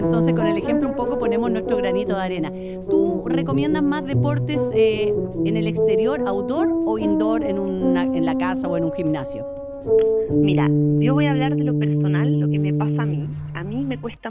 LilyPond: \new Staff \with { instrumentName = "tuba" } { \time 4/4 \tempo 4 = 146 e4 e'8 d'8 cis'8 b8 ais8 fis8 | b4 fis2 g8 fis8 | e8 cis8 fis4 b,4 b8 a8 | gis8 fis8 e4 a4 b4 |
e'4 dis'4 cis'4 c'4~ | c'4 cis'2. | a4 d2.~ | d1 | }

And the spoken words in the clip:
entonces con el ejemplo un poco ponemos nuestro granito de arena. ¿Tú recomiendas más deportes eh, en el exterior, outdoor o indoor en, una, en la casa o en un gimnasio? Mira, yo voy a hablar de lo personal, lo que me pasa a mí. A mí me cuesta